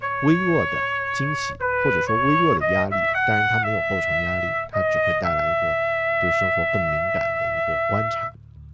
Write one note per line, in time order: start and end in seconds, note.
0.01 1.57 C#5
1.60 2.06 B4
2.06 2.58 C#5
2.60 2.86 D#5
2.90 3.14 E5
3.14 3.64 F#5
3.64 4.68 E5
4.72 5.23 D#5
5.23 8.35 E5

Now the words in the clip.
微弱的惊喜，或者说微弱的压力。当然，它没有构成压力，它只会带来一个对生活更敏感的一个观察。